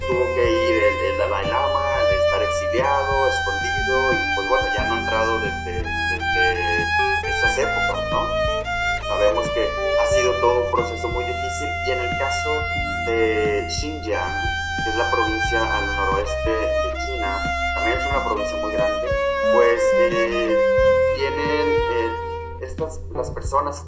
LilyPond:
\new Staff \with { instrumentName = "violin" } { \time 4/4 \tempo 4 = 85 c''2 d''2 | g''1~ | g''16 gis''8 g''8 gis''4 g''8 f''8 dis''8.~ | dis''16 f''8 dis''8 d''2 f''8.~ |
f''1 | g''2. dis''4 | f''2 dis''4 cis''4 | c''8 cis''16 dis''16 c''4 ais'2 | }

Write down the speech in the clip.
tuvo que ir el, Dalai Lama, de estar exiliado, escondido, y pues bueno, ya no ha entrado desde, desde esas épocas, ¿no? Sabemos que ha sido todo un proceso muy difícil y en el caso de Xinjiang, que es la provincia al noroeste de China, también es una provincia muy grande, pues eh, tienen estas, las personas